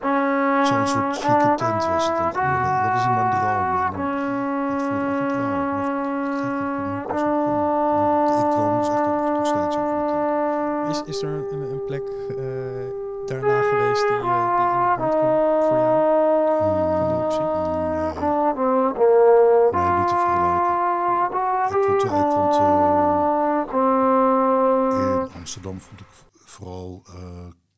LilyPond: \new Staff \with { instrumentName = "trombone" } { \time 4/4 \tempo 4 = 76 cis'4. d'8 e'4 fis'4~ | fis'4 cis'2.~ | cis'4 d'2.~ | d'2 g'2~ |
g'4 gis'4 f'4 dis'4~ | dis'2. d'8 c'8 | ais4 f'2 fis'8 g'8 | d'2 c'2 | }